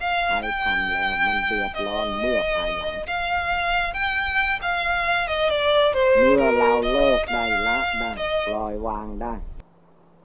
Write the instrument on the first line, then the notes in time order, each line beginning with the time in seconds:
violin
0.00 F5
0.42 G5
1.74 D#5
3.06 F5
3.93 G5
4.62 F5
5.27 D#5
5.49 D5
5.93 C5
6.37 A#4
6.82 D#5
7.27 F5
8.16 D#5